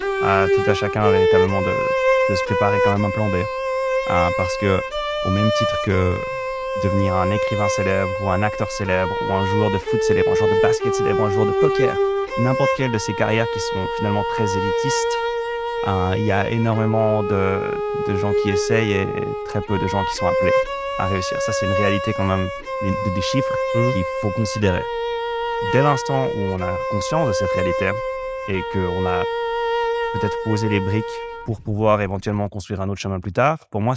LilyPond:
\new Staff \with { instrumentName = "violin" } { \time 4/4 \tempo 4 = 61 g'4 a'8 c''4 b'8 c''4~ | c''4 d''4 c''2~ | c''4 ais'4 a'4 g'4~ | g'8 c''8 ais'2.~ |
ais'4 gis'2. | ais'8 c''8 cis''2 c''4~ | c''4 ais'2 c''4~ | c''4 ais'2. | }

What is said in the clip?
à tout à chacun véritablement de, de se préparer quand même un plan B. Hein, parce que, au même titre que devenir un écrivain célèbre ou un acteur célèbre ou un joueur de foot célèbre, un joueur de basket célèbre, un joueur de poker, n'importe quelle de ces carrières qui sont finalement très élitistes, hein, il y a énormément de, gens qui essayent et très peu de gens qui sont appelés à réussir. Ça, c'est une réalité quand même, des, des chiffres mmh qu'il faut considérer. Dès l'instant où on a conscience de cette réalité et qu'on a peut-être posé les briques pour pouvoir éventuellement construire un autre chemin plus tard, pour moi,